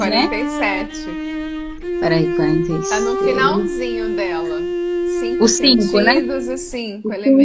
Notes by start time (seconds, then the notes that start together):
0.00 D4
0.88 D#4
1.82 F4
2.70 G4
3.56 F4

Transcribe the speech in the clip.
né? 47. Peraí, 46. Tá no finalzinho dela. Cinco Os cinco, né? e cinco Os elementos.